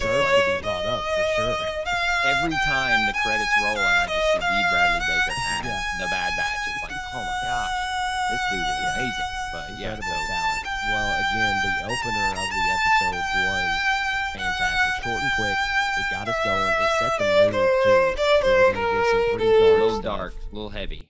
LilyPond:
\new Staff \with { instrumentName = "violin" } { \time 4/4 \tempo 4 = 96 cis''4 dis''2 f''4 | g''4 gis''4 f''8 dis''8 f''4 | fis''8 ais''8 gis''2 fis''4~ | fis''1 |
a''4 g''2 ais''16 a''8 ais''16 | a''4 g''2 fis''4 | g''2 e''4. d''8 | c''4 d''8 c''8 ais'4 a'4 | }